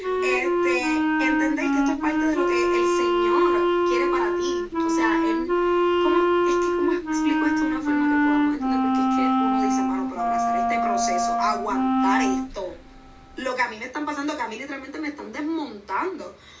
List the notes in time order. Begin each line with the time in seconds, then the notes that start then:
0.00 F#4
0.40 F4
0.79 D#4
1.57 C#4
1.96 D#4
2.33 F4
4.71 E4
5.45 F4
7.02 D#4
7.81 D4
8.57 C4
10.14 A#3
11.69 C4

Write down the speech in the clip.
Este, entender que esto es parte de lo que el Señor quiere para ti. O sea, Él, ¿cómo, es que cómo explico esto de una forma que podamos entender? Porque es que uno dice, mano, para abrazar este proceso, aguantar esto, lo que a mí me están pasando, que a mí literalmente me están desmontando.